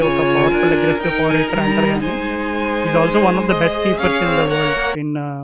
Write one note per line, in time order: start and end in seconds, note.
0.00 0.51 C#3
0.00 0.99 F4
0.00 0.49 C#5
0.00 1.00 G#5
0.49 0.98 D4
0.49 1.98 A#4
0.98 1.48 D#4
0.98 3.48 D#4
0.98 1.25 G5
1.28 1.49 G#5
1.49 2.00 G3
1.49 1.98 A#5
2.00 3.98 G#3
2.00 3.98 C5
2.00 3.48 G#5
3.48 4.47 G#4
3.48 3.97 D#5
3.97 4.22 C#4
3.97 4.95 C#5
3.97 4.47 F5
4.22 4.47 C4
4.47 4.95 A#3
4.47 4.95 A#4
4.47 4.95 F#5